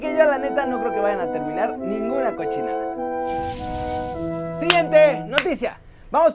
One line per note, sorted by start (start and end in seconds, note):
0.00 0.61 C4
0.00 1.20 E4
0.00 0.31 G4
0.00 0.29 E5
0.32 0.61 A4
0.32 0.59 F#5
0.59 0.90 B3
0.59 1.50 B4
0.59 1.18 G5
0.90 1.19 A3
1.19 1.75 B3
1.19 1.79 D#4
1.19 1.77 F#5
1.51 1.77 A4
1.75 2.05 C4
1.75 3.56 E4
1.75 2.36 G4
1.75 2.36 E5
2.09 2.38 B3
2.36 2.95 A3
2.36 2.94 C5
2.36 2.95 F#5
2.94 4.13 B3
2.94 5.30 B4
2.94 3.55 G5
3.56 4.10 D#4
3.56 4.14 F#5
4.10 5.31 E3
4.10 4.69 E4
4.10 4.71 E5
4.71 5.31 D#4
4.71 5.30 F#5